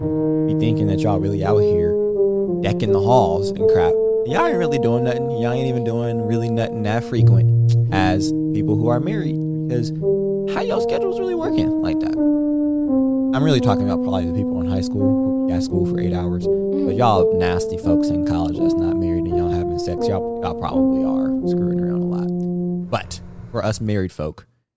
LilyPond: \new Staff \with { instrumentName = "tuba" } { \time 4/4 \tempo 4 = 84 dis2 gis4 g8 f8 | g4 a4 ais2~ | ais2 ais,4 dis4~ | dis2 g4 ais4 |
dis'4 d'4 c'4 b4~ | b4 c'4 f4 g4 | a4 d'4 e'4 f'4 | ais4 c'4 f2 | }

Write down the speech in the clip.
be thinking that y'all really out here decking the halls and crap. And y'all ain't really doing nothing. Y'all ain't even doing really nothing that frequent as people who are married because how y'all schedules really working like that? I'm really talking about probably the people in high school who be at school for eight hours. Mm-hmm. But y'all nasty folks in college that's not married and y'all having sex, y'all y'all probably are screwing around a lot. But for us married folk